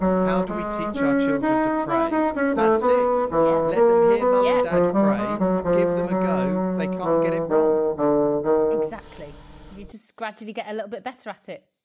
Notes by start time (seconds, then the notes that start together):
0.00 F#3
0.48 G#3
0.93 C#4
1.41 D#4
1.88 E4
2.10 D#4
2.35 C#4
2.55 A3
2.80 B3
3.30 E3
3.74 A#3
4.18 B3
4.70 F3
4.93 G3
5.16 G#3
5.38 F#3
5.63 F3
6.09 F#3
7.02 E3
7.48 D#3
7.96 D3
8.43 D#3